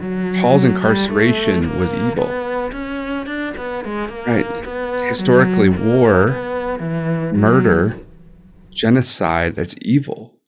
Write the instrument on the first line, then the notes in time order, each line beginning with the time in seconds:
cello
0.00 F#3
0.82 G3
1.08 A3
1.65 A#3
2.17 B3
2.71 C#4
3.26 D4
3.57 B3
3.85 G#3
4.08 A#3
4.64 B3
5.17 F#3
5.76 A#3
6.27 B3
6.79 E3
7.35 F#3